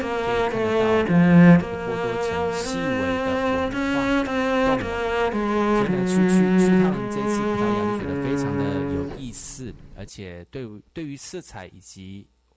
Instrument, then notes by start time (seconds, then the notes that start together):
cello
0.00 A#3
0.51 A3
1.08 F3
1.60 A#3
2.64 C4
3.72 C#4
4.26 C4
4.81 A#3
5.32 G#3
5.87 F#3
6.93 G#3
8.02 C#3